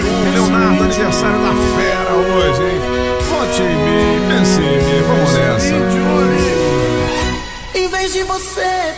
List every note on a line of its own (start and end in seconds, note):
0.00 0.91 F#3
0.00 0.92 C#4
0.00 3.69 F#4
0.00 1.84 D#5
0.91 1.84 G#3
0.91 1.87 B3
1.84 2.79 F#3
1.84 2.76 A#3
1.84 2.76 C#5
2.77 3.23 B3
2.77 5.54 B3
2.77 4.62 D#5
3.27 3.70 A#3
3.70 4.16 G#3
3.70 5.57 G#4
4.16 4.62 F#3
4.62 5.55 E3
4.62 6.01 C#5
5.54 6.48 F#3
5.54 6.47 A#3
5.54 7.43 F#4
6.01 7.39 B4
6.48 7.40 B2
6.48 7.41 D#4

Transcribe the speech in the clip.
Julie, um. pense em Leonardo, mim, aniversário da fera hoje, hein? Vote em mim, pense em mim. Vamos nessa. Em vez de você